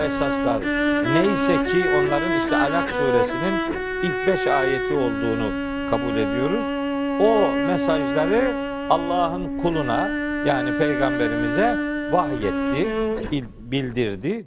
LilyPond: \new Staff \with { instrumentName = "cello" } { \time 4/4 \tempo 4 = 145 cis'4. d'4 e'8 cis'4 | fis'4 e'4 d'8 cis'8 b4 | e'4 fis'2. | cis'1~ |
cis'1~ | cis'2.~ cis'8 d'8~ | d'1~ | d'2 cis'4 a4 | }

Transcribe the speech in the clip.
esaslar neyse ki onların işte Alak suresinin ilk beş ayeti olduğunu kabul ediyoruz. O mesajları Allah'ın kuluna yani peygamberimize vahyetti, il- bildirdi